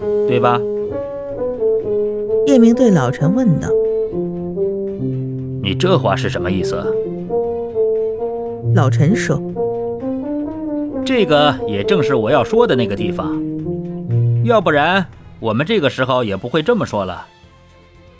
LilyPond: \new Staff \with { instrumentName = "tuba" } { \time 4/4 \tempo 4 = 132 gis2 cis'4 b8 a8 | gis4 a4 b4 c'4 | a4 f4 g4 c4~ | c2 f8 g8 a8 f8 |
ais4 a4 ais4 ais,4 | f4 ais4 c'8 d'8 dis'8 d'8 | c'8 b8 c'8 ais8 a4 ais8 a8 | g8 f8 dis4 f4 ais,4 | }